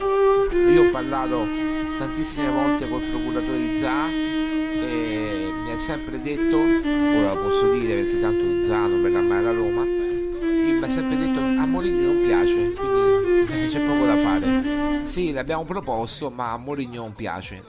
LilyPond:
\new Staff \with { instrumentName = "viola" } { \time 4/4 \tempo 4 = 127 g'4 f'4 dis'2~ | dis'4 d'4 dis'2~ | dis'1~ | dis'4. e'4 d'4 g'8~ |
g'8 f'2.~ f'8~ | f'2 e'4 c'4~ | c'4 f'2 g'4 | f'8 dis'8 d'4. c'8 d'4 | }